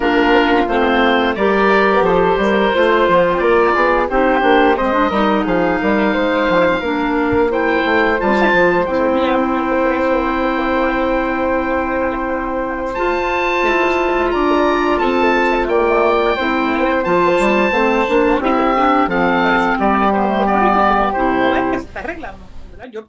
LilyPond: <<
  \new Staff \with { instrumentName = "oboe" } { \time 4/4 \tempo 4 = 88 ais'4 c''4 d''4 c''4~ | c''4 d''4 c''4 dis''4 | f''2. g''4 | a''4 g''2.~ |
g''2. a''4~ | a''4 ais''4 a''4 g''4~ | g''4 a''2 e''4 | f''4 d''8 c''8 d''4 c''4 | }
  \new Staff \with { instrumentName = "flute" } { \time 4/4 f'2 ais'4 a'8 ais'8 | c''4 ais'8 gis'8 g'4 c''8 ais'8 | gis'8 ais'8 c''4 ais'4 c''4~ | c''1~ |
c''1~ | c''4 d''4 a'4 d''4 | c''2. g'4 | a'4 g'2. | }
  \new Staff \with { instrumentName = "clarinet" } { \time 4/4 d'4 c'4 g'2 | f'2 dis'8 d'8 c'16 d'16 dis'8~ | dis'2 d'4 e'4 | f'4 e'2.~ |
e'2. f'4~ | f'1 | e'4 f'4 c'8 d'8 e'8 d'8 | c'4. b16 a16 b4 e'4 | }
  \new Staff \with { instrumentName = "bassoon" } { \time 4/4 ais4 a4 g4 f8 g8 | a8 f8 ais8 b8 c'8 ais8 gis8 g8 | f8 g8 gis8 f8 ais4. a8 | g8 f8 c'2.~ |
c'2. f'4 | e'4 d'4 c'4 ais4 | c'4 f8 g8 a8 ais8 c'4 | f4 g2 c4 | }
>>